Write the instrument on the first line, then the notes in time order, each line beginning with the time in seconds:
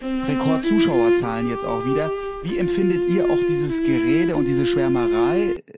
viola
0.01 C4
0.63 E4
0.91 F4
1.22 G4
2.49 F4
3.69 E4
4.34 F4